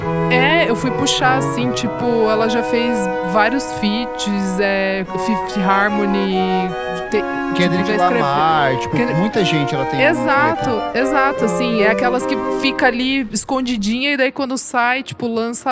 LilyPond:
<<
  \new Staff \with { instrumentName = "flute" } { \time 4/4 \tempo 4 = 148 b'2. cis''4 | dis''8 e''8 fis''2.~ | fis''1~ | fis''8 ais''4 gis''2 fis''8~ |
fis''8 gis''2.~ gis''8~ | gis''4 ais''4 gis''4 f''4 | g''4 gis''4 g''8 f''8 dis''4 | d''2 c''2 | }
  \new Staff \with { instrumentName = "violin" } { \time 4/4 gis'2 b'4 ais'4 | b'1~ | b'1~ | b'8 cis''4 dis''4 cis''8 b'8 ais'8~ |
ais'8 dis''4 cis''2~ cis''8~ | cis''2 c''4 ais'4~ | ais'4 c''4 d''4 c''4~ | c''4 b'4 g'2 | }
  \new Staff \with { instrumentName = "saxophone" } { \time 4/4 e'2 fis'4 e'4 | fis'8 dis'2.~ dis'8~ | dis'1~ | dis'8 fis'2 f'4 fis'8~ |
fis'4. f'2~ f'8~ | f'2 dis'4 f'4 | dis'2 d'4 g'4 | gis'4 g'8 f'8 dis'2 | }
  \new Staff \with { instrumentName = "double bass" } { \time 4/4 e2 dis4 cis4 | b,4 b2.~ | b1~ | b8 fis4 b4 cis'4 dis'8~ |
dis'8 b4 cis'2~ cis'8~ | cis'4 ais4 c'4 d'4 | dis'4 c'4 b4 c'4 | f4 g4 c'2 | }
>>